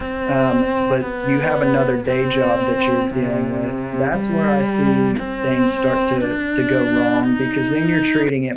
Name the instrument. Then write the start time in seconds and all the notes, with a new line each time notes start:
cello
0.00 C4
1.01 B3
2.08 C4
3.11 C3
4.11 G3
5.19 C4
6.20 D4
7.24 D#4